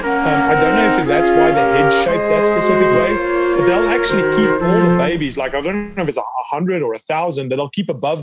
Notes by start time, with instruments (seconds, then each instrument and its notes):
0.00 cello A#3, viola C#4, trumpet A#4, flute F#5
0.51 cello C4, viola D#4
1.04 cello C#4, viola F4, trumpet G#4, flute F5
1.53 viola G4, trumpet A#4
2.06 cello G#3, viola G#4, trumpet C5, flute D#5
2.60 viola F#4
3.06 cello A#3, viola F4, flute C#5
3.60 trumpet A#4
4.07 cello D#3, viola F#4, flute C5
4.59 cello F3, viola F4, trumpet A4